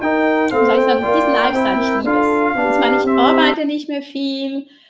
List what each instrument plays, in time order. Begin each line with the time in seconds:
0.00 tuba D#4, trombone D#4, horn A#4, trumpet G5
0.50 tuba A3, trombone C4, horn C5, trumpet F5
0.77 trumpet G5
1.01 tuba A#3, trombone F4, horn D5
1.52 tuba C4, trombone E4, horn C5
1.77 horn A#4
2.03 tuba D4, trombone F4, horn A4, trumpet F5
2.55 tuba B3, trombone D4, horn G4
3.03 tuba C4, trombone C4, trumpet E5